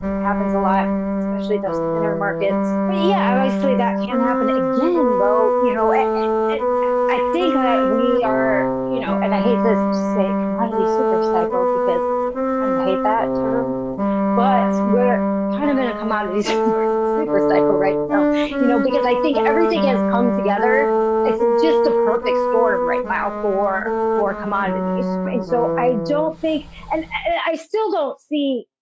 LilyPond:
\new Staff \with { instrumentName = "bassoon" } { \time 4/4 \tempo 4 = 73 g2 e4 g4~ | g4 c'4 b4 a4 | b4 c'4 c4 g4~ | g4 a4 b4 c'4 |
c4 g2 gis4 | a4 d4 d'8 cis'8 b8 a8 | g4 a4 ais4 b4 | gis4 a8 gis8 fis4 e4 | }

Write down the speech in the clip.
happens a lot especially those thinner markets. But yeah, obviously that can happen again, though. You know, I think that we are, you know, and I hate to say commodity super cycle because I kind of hate that term, but we're kind of in a commodity super cycle right now, you know, because I think everything has come together. It's just a perfect storm right now for for commodities. And so I don't think, and I still don't see